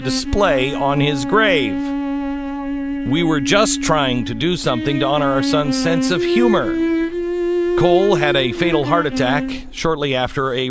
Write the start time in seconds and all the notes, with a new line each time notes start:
0.00 C4
0.24 C#4
4.64 D#4
5.15 C#4
5.64 C4
6.13 F4
6.63 E4
7.11 F4
8.58 E4
8.84 D4
9.10 C4